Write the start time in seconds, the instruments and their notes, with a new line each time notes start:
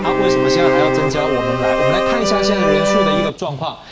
0.00 cello C3, viola D#4, violin G4 C5
1.11 cello C4, viola G4, violin C5 D#5
2.20 cello G3, violin B4 D5